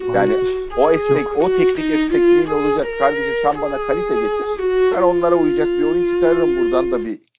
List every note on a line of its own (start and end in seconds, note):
0.00 0.68 F#4
0.70 1.40 G#4
1.40 1.75 F#4
1.76 2.10 D#4
2.10 2.45 F4
2.46 2.82 G#4
2.82 3.53 A#4
3.54 4.59 G#4
4.59 4.94 F#4
4.94 7.06 F4